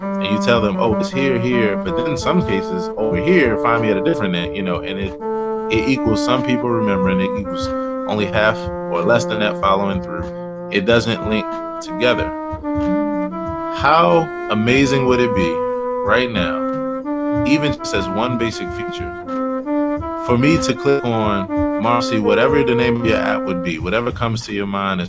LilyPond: \new Staff \with { instrumentName = "bassoon" } { \time 4/4 \tempo 4 = 81 g4 fis16 g16 fis8 g8 e8 a4 | d2. a4 | d'4 b4 c'4 f4~ | f2. e'4 |
dis'4 d'4 e'4 f'4 | b2 c'4 d'4 | e'4 f'4 c'8 d'8 e'8 c'8 | f'8 e'8 d'8 c'8 ais4 c'4 | }